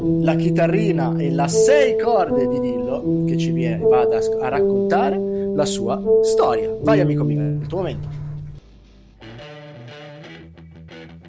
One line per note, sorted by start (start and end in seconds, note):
0.00 1.51 E3
1.51 2.27 A3
2.28 3.02 B3
3.02 3.78 E3
3.80 4.52 A3
4.52 6.04 G3
6.04 6.80 A3
6.82 7.58 D3